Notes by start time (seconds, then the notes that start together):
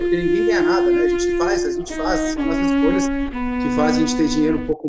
0.00 F4
1.89 D#4
2.37 C#4
3.32 B3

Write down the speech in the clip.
porque ninguém ganha nada, né? A gente faz, a gente ah, faz, são nossas escolhas que fazem a gente ter dinheiro um pouco